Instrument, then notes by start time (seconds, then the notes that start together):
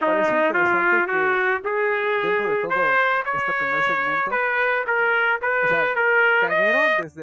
trumpet
0.01 D#4
0.53 F4
1.07 F#4
1.64 G#4
2.69 C5
3.25 C#5
4.30 B4
4.86 A#4
5.41 B4
5.95 A#4
6.48 D#5